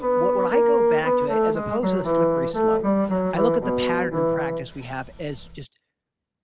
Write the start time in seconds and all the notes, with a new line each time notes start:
0.00 B3
0.50 A#3
1.02 B3
1.28 A3
1.53 G#3
1.82 F#3
2.03 E3
2.53 A3
2.83 G3
3.09 F#3
3.34 E3
3.60 B2
4.10 E3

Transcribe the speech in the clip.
What what I go back to, as opposed to the slippery slope, I look at the pattern and practice we have as just